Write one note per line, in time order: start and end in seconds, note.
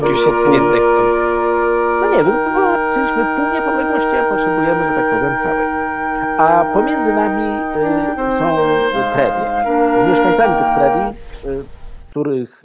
0.00 2.23 A#3
0.00 2.23 F4
0.00 8.16 A#4
0.00 2.22 D5
2.23 6.67 D#3
2.23 9.63 D#4
2.23 8.90 G5
6.68 7.79 D#4
7.81 8.16 D4
8.16 8.53 C4
8.16 9.64 C5
8.54 8.91 A#3
8.90 9.65 G#3
8.90 10.38 F5
9.64 10.38 A#3
9.64 10.38 D4
9.64 11.12 A#4
10.38 11.12 D#3
10.38 11.12 A#3
10.38 11.12 G5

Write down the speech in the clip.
tylko pół... nie zdechną. No nie, wy- wywalczyliśmy pół niepodległości, a potrzebujemy, że tak powiem, całej. A pomiędzy nami y, są prerie. Z mieszkańcami tych prerii, y, których,